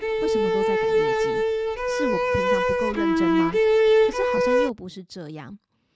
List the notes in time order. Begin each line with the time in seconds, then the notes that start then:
0.00 A4
1.76 B4
2.95 E4
3.52 A4
4.12 B4